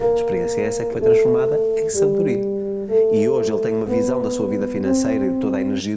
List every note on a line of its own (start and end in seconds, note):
0.00 0.96 A#3
0.99 1.93 A3
1.93 2.88 G3
2.88 3.85 A3
3.88 4.84 B3
4.84 5.80 C4